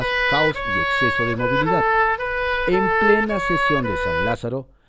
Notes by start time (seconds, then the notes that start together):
0.00 B4
0.54 C#5
1.38 B4
1.65 A4
2.18 B4
2.72 A4
3.28 C#5
3.83 B4